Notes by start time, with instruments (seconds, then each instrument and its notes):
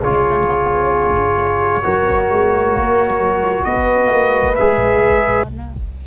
0.00 tuba C#3, trombone F4, horn G#4, trumpet C#5
1.82 tuba F#3, trombone F#4, horn A#4
2.29 tuba G#3
2.73 tuba A#3
3.19 tuba F#3
3.64 tuba B3, horn B4, trumpet D#5
4.11 tuba A#3
4.55 tuba G#3, trombone G#4, trumpet E5